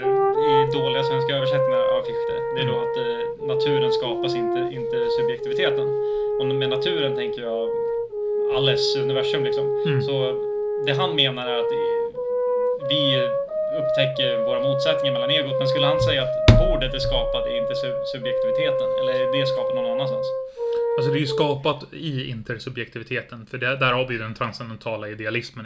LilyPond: \new Staff \with { instrumentName = "horn" } { \time 4/4 \tempo 4 = 89 g'8 a'8 ais'4 c''4 ais'4~ | ais'4 a'4 f'4 ais'4 | gis'2. ais'4 | gis'1~ |
gis'4 ais'4 b'4 cis''4 | dis''4 cis''2 c''4 | dis''4 cis''2 c''4~ | c''2~ c''8 ais'4 a'8 | }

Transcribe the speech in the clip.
i dåliga svenska översättningar av Fichte, det är Mm. då att eh, naturen skapas, inte, inte subjektiviteten. Och med naturen tänker jag alles universum liksom. Mm. Så det han menar är att vi upptäcker våra motsättningar mellan egot, men skulle han säga att bordet är skapat, är inte sub- subjektiviteten? Eller är det skapat någon annanstans? Alltså det är ju skapat i intersubjektiviteten, för det, där har vi den transcendentala idealismen